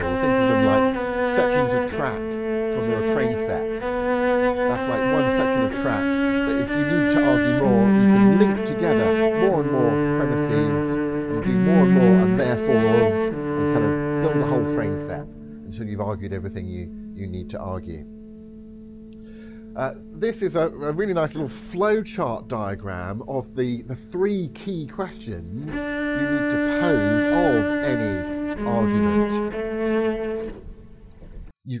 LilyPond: \new Staff \with { instrumentName = "cello" } { \time 4/4 \tempo 4 = 63 c'4 b4 a2 | b4 c'4 cis'4 d'4 | g4 a4 d2 | fis4 a4 d2 |
a1~ | a1~ | a2. d'4~ | d'2 gis4 a4 | }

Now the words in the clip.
or think of them like sections of track from your train set. That's like one section of track. But if you need to argue more, you can link together more and more premises and do more and more and therefores and kind of build a whole train set until you've argued everything you, you need to argue. Uh, this is a, a, really nice little flowchart diagram of the, the three key questions you need to pose of any argument. You've